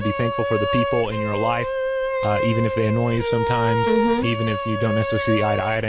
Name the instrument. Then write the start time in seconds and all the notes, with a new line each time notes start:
violin
0.00 C#5
1.10 C5
3.18 A#4
4.22 C#5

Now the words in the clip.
Be thankful for the people in your life, uh, even if they annoy you sometimes. Mm-hmm. Even if you don't necessarily see eye to eye to